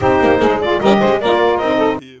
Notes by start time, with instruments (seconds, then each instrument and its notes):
0.00 double bass C4, saxophone D#4 G4, clarinet C5
0.19 double bass A#3
0.38 double bass G#3, saxophone G#4
0.61 saxophone F4, clarinet D5
0.79 double bass G3, saxophone G4 A#4, clarinet D#5
0.99 double bass G#3, saxophone C5
1.20 double bass A#3, saxophone F4 A#4, clarinet D5
1.57 double bass C4, saxophone D#4, clarinet D#5
1.77 saxophone A4